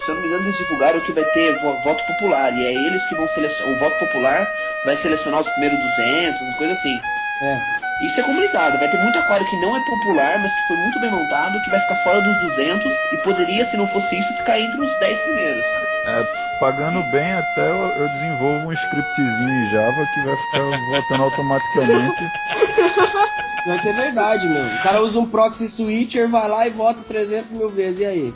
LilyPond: \new Staff \with { instrumentName = "trumpet" } { \time 4/4 \tempo 4 = 77 cis''4. dis''8 f''4. fis''8 | dis''2. f''4 | fis''4 gis''4 fis''4 f''4 | ais''4 gis''4 fis''4 f''4 |
dis''4 f''2 dis''4~ | dis''4 f''2. | fis''4 gis''4 ais''2 | gis''2. fis''4 | }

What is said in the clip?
Se eu não me engano, eles divulgaram que vai ter vo- voto popular. E é eles que vão selecionar. O voto popular vai selecionar os primeiros 200, uma coisa assim. É. Isso é complicado. Vai ter muito aquário que não é popular, mas que foi muito bem montado, que vai ficar fora dos 200 e poderia, se não fosse isso, ficar entre os 10 primeiros. é, pagando bem, até eu, eu desenvolvo um scriptzinho em Java que vai ficar votando automaticamente. Pior que é verdade, meu. O cara usa um proxy switcher, vai lá e vota 300 mil vezes, e aí?